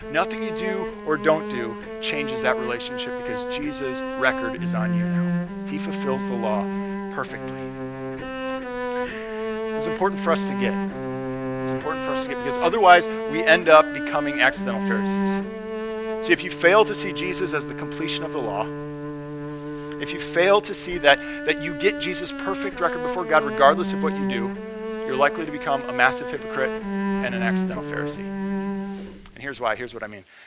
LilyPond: \new Staff \with { instrumentName = "cello" } { \time 4/4 \tempo 4 = 66 a4 gis4 a4 b4 | c'4 f4 g2 | c4 c'8 b8 a4 g4 | c4 c'8 b8 a4 d'4 |
g4 a4 d2~ | d2. d'4~ | d'8 cis'8 b8 a8 g4 a4 | b4 a8 g8 fis8 d8 g4 | }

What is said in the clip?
Nothing you do or don't do changes that relationship because Jesus' record is on you now. He fulfills the law perfectly. It's important for us to get. It's important for us to get because otherwise we end up becoming accidental Pharisees. See, if you fail to see Jesus as the completion of the law, if you fail to see that, that you get Jesus' perfect record before God, regardless of what you do, you're likely to become a massive hypocrite and an accidental Pharisee. And here's why. Here's what I mean.